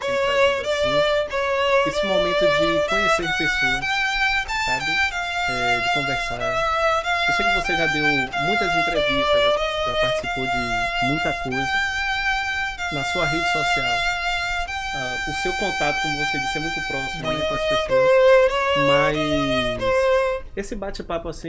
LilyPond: \new Staff \with { instrumentName = "violin" } { \time 4/4 \tempo 4 = 94 cis''4 d''4 cis''4 d''4~ | d''8 e''8 fis''4 g''4 a''8 g''8 | f''2 e''4 f''4 | g''4 f''4 d''4 dis''4 |
f''2 g''2 | f''2. g''4~ | g''2. dis''4 | c''4 cis''4 dis''4 c''4 | }